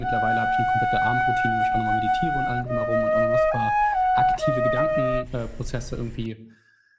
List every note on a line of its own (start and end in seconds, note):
0.00 2.63 F#5
2.65 3.51 D#5
3.51 3.93 G#5
3.93 4.37 F#5
4.38 5.26 D#5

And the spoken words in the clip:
Mittlerweile habe ich eine komplette Abendroutine, wo ich auch nochmal meditiere und allen drumherum und auch noch ein paar aktive Gedankenprozesse äh, irgendwie